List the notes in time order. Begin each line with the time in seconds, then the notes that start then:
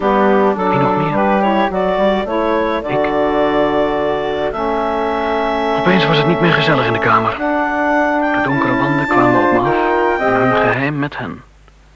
0.00 G3 B3 D4 G4
0.54 F#3 D4 A4
1.10 G3 G4 B4
1.40 E4 C#5
1.68 F#3 F#4 A4 D5
1.97 G3
2.25 A3 E4 C#5
2.82 D3 F#4 D5
4.52 A3 C#4 E5
7.36 D4 F#5
8.20 G5
8.48 C#4 E4 A5
9.06 D4 F4 D5
9.32 C5
9.63 D#4 A#4 G5
10.18 C4 G4 D#5
10.46 G#4